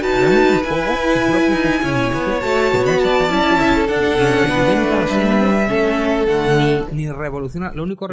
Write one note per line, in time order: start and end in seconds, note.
0.00 0.62 D#4
0.00 0.59 F#4
0.00 1.79 B4
0.00 0.62 A5
0.63 1.51 E4
0.63 2.41 E4
0.63 2.39 G#5
1.51 1.81 D#4
1.82 2.11 C#4
1.82 3.01 C#5
2.13 2.43 B3
2.39 2.71 A3
2.39 3.29 F#4
2.39 2.84 A5
2.71 3.29 B3
2.85 2.99 B5
2.99 3.59 D5
2.99 3.87 A5
3.29 3.89 C#4
3.29 3.87 E4
3.59 3.74 E5
3.74 4.49 A4
3.87 5.65 D4
3.87 4.18 D4
3.87 5.06 F#5
4.18 4.48 C#4
4.48 4.77 B3
4.48 5.68 B4
4.77 5.06 A3
5.09 5.69 G3
5.09 6.25 E5
5.67 6.27 A3
5.67 6.26 C#4
5.67 6.89 A4
6.25 6.86 D3
6.25 6.86 A3
6.25 6.85 F#5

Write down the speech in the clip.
Realmente el juego, si tú lo piensas fríamente, te da exactamente lo que te pide. Ni Mm. sí, sí, reinventa el género. Ni, ni revoluciona. Lo único Sí.